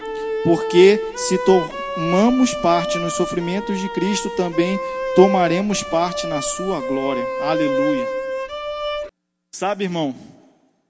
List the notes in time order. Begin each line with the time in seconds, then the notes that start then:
0.00 A4
1.13 B4
1.71 C#5
2.24 D5
3.39 A#4
4.51 C5
5.69 D5
6.79 C5
8.48 D5